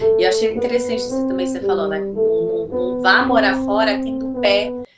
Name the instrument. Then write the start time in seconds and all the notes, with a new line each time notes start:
tuba
0.00 A3
0.56 B3
1.09 C4
1.61 G3
2.15 A3
2.71 B3
3.26 C4
4.34 B3